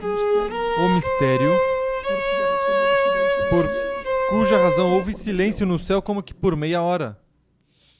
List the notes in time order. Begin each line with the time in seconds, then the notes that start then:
0.00 G#4
0.50 A#4
1.02 C5
2.03 C#5
4.04 C5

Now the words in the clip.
o mistério por cuja razão houve silêncio no céu como que por meia hora.